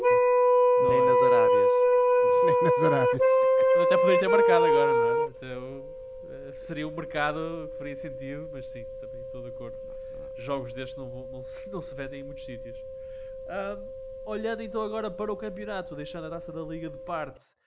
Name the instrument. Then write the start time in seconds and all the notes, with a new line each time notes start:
saxophone
0.00 B4
3.18 C5
4.23 A#4
5.28 C5